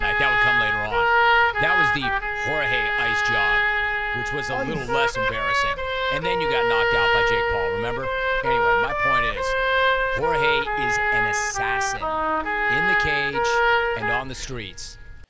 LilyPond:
\new Staff \with { instrumentName = "oboe" } { \time 4/4 \tempo 4 = 135 gis'2 ais'4. gis'8~ | gis'8 g'8 gis'2.~ | gis'2. ais'8 c''8 | cis''4 c''4 ais'2~ |
ais'2 c''4 ais'4 | d''4 c''2 ais'4 | gis'2 g'4 dis'4 | gis'2 ais'4. gis'8 | }